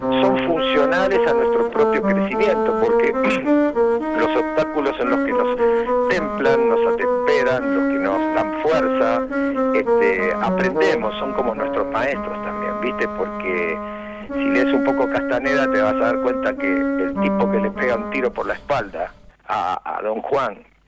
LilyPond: \new Staff \with { instrumentName = "bassoon" } { \time 4/4 \tempo 4 = 105 c4 c'4 ais4 a8 g8 | a4 ais8 c'8 d'8 ais8 dis'4~ | dis'8. cis'8 b8 ais8 b8 gis8 ais8.~ | ais16 b4 cis'4 dis'4 c'8.~ |
c'16 cis'8 c'8 ais8 gis8 fis8 dis8 gis8.~ | gis16 cis4 gis2~ gis8.~ | gis4 cis'2 c'4~ | c'4 cis'4 g4 gis4 | }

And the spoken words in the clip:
son funcionales a nuestro propio crecimiento, porque los obstáculos en los que nos templan, nos atemperan, los que nos dan fuerza, este, aprendemos, son como nuestros maestros también, ¿viste? Porque si lees un poco Castaneda te vas a dar cuenta que el tipo que le pega un tiro por la espalda a, a don Juan,